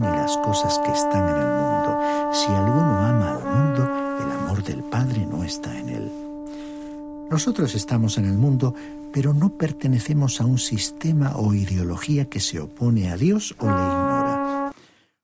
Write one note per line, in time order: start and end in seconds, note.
0.00 3.40 D4
3.40 4.53 C#4
4.53 13.58 D4
13.59 14.72 C#4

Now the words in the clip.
ni las cosas que están en el mundo. Si alguno ama al mundo, el amor del Padre no está en él. Nosotros estamos en el mundo, pero no pertenecemos a un sistema o ideología que se opone a Dios o le ignora.